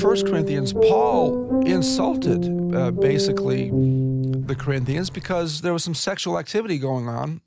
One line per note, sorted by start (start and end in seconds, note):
0.00 0.74 G3
0.75 1.10 A3
1.10 1.47 B3
1.48 2.23 C4
2.23 2.96 F3
2.96 3.70 G3
3.70 4.44 C3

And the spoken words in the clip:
First Corinthians, Paul insulted uh, basically the Corinthians because there was some sexual activity going on.